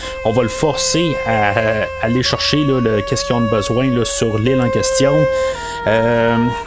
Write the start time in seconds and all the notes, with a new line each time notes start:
0.00 C5
2.23 C#5
4.44 C5
5.54 A#4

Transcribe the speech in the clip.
On va le forcer à, aller chercher le, qu'est-ce qu'ils ont besoin sur l'île en question. Euh,